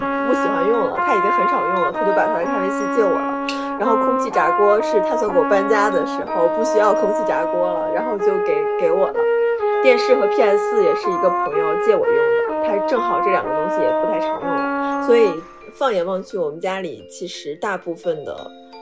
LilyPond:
\new Staff \with { instrumentName = "trombone" } { \time 4/4 \tempo 4 = 125 cis'2 f'2 | dis'4 cis'2. | c'4 f'4 dis'4 cis'4~ | cis'4 dis'2.~ |
dis'4 gis'2 ais'4 | gis'2. f'4 | gis'4 ais'4 dis'4 f'4 | dis'2 cis'2 | }